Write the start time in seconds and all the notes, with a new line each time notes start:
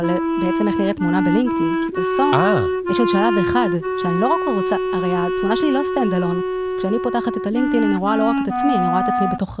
0.00 E4
0.96 D4
1.43 E4
1.91 F#4
2.83 F4
3.79 F#4
7.52 D4
8.01 C#4
8.46 B3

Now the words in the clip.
על בעצם איך נראית תמונה בלינקדאין, כי בסוף אה, יש עוד שלב אחד, שאני לא רק רוצה, הרי התמונה שלי לא stand alone. כשאני פותחת את הלינקדאין, אני רואה לא רק את עצמי, אני רואה את עצמי בתוך